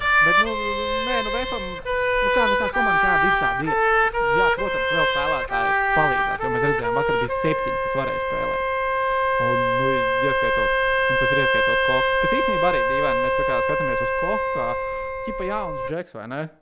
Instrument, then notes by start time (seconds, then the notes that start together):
oboe
0.00 D5
0.45 C5
1.85 B4
2.72 G4
3.65 A4
4.13 A#4
4.57 C5
5.48 G4
6.38 A4
6.82 A#4
7.28 C5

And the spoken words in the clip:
Bet, nu, nē, nu, VFam, nu, kā, nu, tā komanda kāda ir, tāda ir. Jā, protams, vēl spēlētāji palīdzētu, jo mēs redzējām, vakar bija septiņi, kas varēja spēlēt. Un, nu, ieskaitot, un tas ir ieskaitot koku, kas īstenībā arī dīvaini. Mēs skatāmies uz koku, kā ķipa jauns džeks, vai ne?